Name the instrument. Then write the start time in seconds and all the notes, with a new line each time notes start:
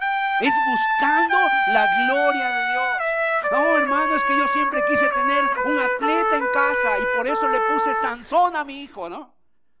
trumpet
0.00 G5
0.44 A5
1.29 G5
2.14 F#5
2.99 E5
3.43 D5
3.86 C#5
4.72 D5
5.11 C#5
5.56 B4
6.01 A4
6.40 B4
7.28 A4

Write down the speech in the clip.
Es buscando la gloria de Dios. Oh, hermano, es que yo siempre quise tener un atleta en casa y por eso le puse Sansón a mi hijo, ¿no?